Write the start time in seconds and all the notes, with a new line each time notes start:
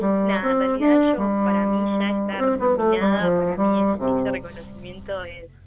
0.00 G3
0.41 C4
0.79 D4
1.17 G3
2.37 C4
2.59 B3
2.76 A3
3.00 G3
3.20 F3
3.56 G3
3.98 C3